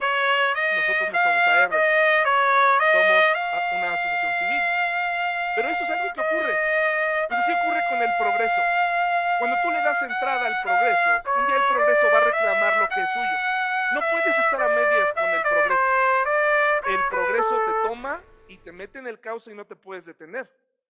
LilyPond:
\new Staff \with { instrumentName = "trumpet" } { \time 4/4 \tempo 4 = 107 cis''4 dis''4 f''4 dis''4 | cis''4 dis''4 f''2~ | f''2. dis''4~ | dis''4 f''2.~ |
f''2 fis''4 f''4 | cis''4 d''4 e''4 fis''4~ | fis''4 e''4 d''4 e''8 d''8 | c''4 d''4 cis''8 b'8 a'4 | }